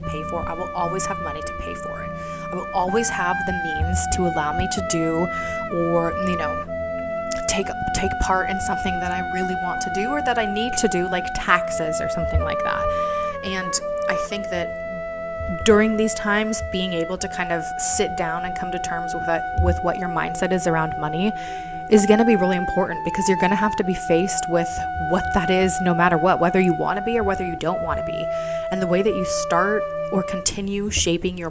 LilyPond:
\new Staff \with { instrumentName = "flute" } { \time 4/4 \tempo 4 = 63 d''2. g''4 | fis''4 e''4 d''4 e''4 | fis''1 | e''4 d''4 cis''8 d''8 e''4~ |
e''2 fis''2~ | fis''2. g''4 | a''4 fis''2.~ | fis''4 e''4. d''4. | }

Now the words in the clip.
pay for i will always have money to pay for it. I will always have the means to allow me to do or you know take take part in something that i really want to do or that i need to do like taxes or something like that. And I think that during these times, being able to kind of sit down and come to terms with that, with what your mindset is around money is going to be really important because you're going to have to be faced with what that is no matter what, whether you want to be or whether you don't want to be. And the way that you start or continue shaping your